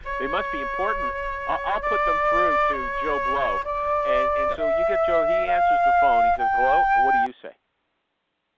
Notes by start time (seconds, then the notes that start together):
0.05 C#5
1.82 D5
2.72 C#5
3.64 D5
4.57 E5
5.45 F5
6.38 G5